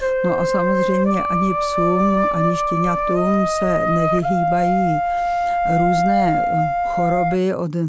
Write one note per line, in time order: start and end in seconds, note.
0.00 1.05 C5
1.05 3.15 D5
3.15 4.20 D#5
4.21 7.37 F5